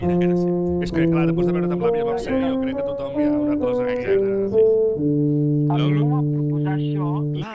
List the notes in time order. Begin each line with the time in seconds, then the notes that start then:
0.01 F3
0.91 E3
1.36 F3
1.80 A#3
2.28 C4
2.72 C#4
3.14 D4
3.60 B3
4.06 G3
4.51 A3
4.96 D3